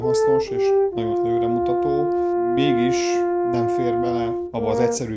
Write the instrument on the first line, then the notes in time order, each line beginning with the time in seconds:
horn
0.00 A4
0.46 G4
0.91 F4
4.53 A#3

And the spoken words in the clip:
hasznos és nagyon előremutató. Mégis nem fér bele abba az egyszerű